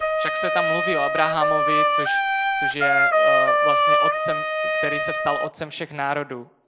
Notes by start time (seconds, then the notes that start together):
0.00 D#5
1.39 D5
2.04 G5
2.79 F5
3.12 D#5
3.46 D5
4.11 D#5